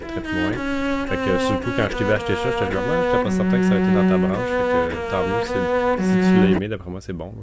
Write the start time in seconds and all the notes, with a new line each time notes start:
0.02 E4
0.25 D#4
0.56 C#4
1.07 C4
1.62 C#4
1.92 B3
2.16 A#3
2.73 B3
3.25 F#3
4.34 B3
4.93 A#3
5.46 B3
5.98 F#3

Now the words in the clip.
traites moins. Fait que sur le coup, quand je t'ai vu acheter ça, j'étais genre, Ah, j'étais pas certain que ça aurait été dans ta branche. Fait que tant mieux. Si tu l'as aimé, d'après moi, c'est bon.